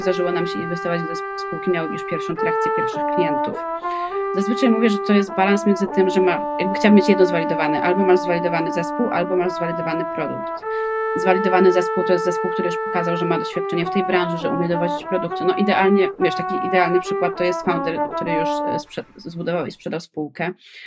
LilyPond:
\new Staff \with { instrumentName = "trombone" } { \time 4/4 \tempo 4 = 102 g'1 | a'4 d'4 e'8 f'8 g'4~ | g'4 e'4 d'2~ | d'1 |
e'2 a'2~ | a'2. g'8 fis'8 | e'8 cis'8 d'8 e'8 fis'4 g'8 fis'8~ | fis'4 g'8 e'8 cis'8 d'16 e'16 d'4 | }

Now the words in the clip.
zdarzyło nam się inwestować, gdy spółki miały już pierwszą trakcję pierwszych klientów. Zazwyczaj mówię, że to jest balans między tym, że ma, jakby chciałbym mieć jedno zwalidowane, albo masz zwalidowany zespół, albo masz zwalidowany produkt zwalidowany zespół to jest zespół, który już pokazał, że ma doświadczenie w tej branży, że umie dowozić produkty. No idealnie, wiesz, taki idealny przykład to jest founder, który już e, zbudował i sprzedał spółkę.